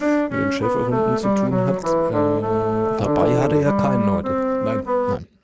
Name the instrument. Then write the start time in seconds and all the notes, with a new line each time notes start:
bassoon
0.00 D4
0.29 C#4
0.60 B3
0.90 A3
1.21 G3
1.50 F#3
1.82 E3
2.11 D3
2.41 A3
3.03 D3
3.64 G3
4.22 C4
4.85 B3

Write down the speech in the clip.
mit den Schäferhunden zu tun hat. Äh, Dabei hatte er keinen heute. Nein. Nein.